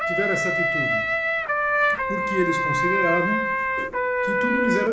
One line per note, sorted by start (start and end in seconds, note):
0.00 1.45 E5
1.47 1.96 D5
1.98 3.91 C5
3.92 4.87 B4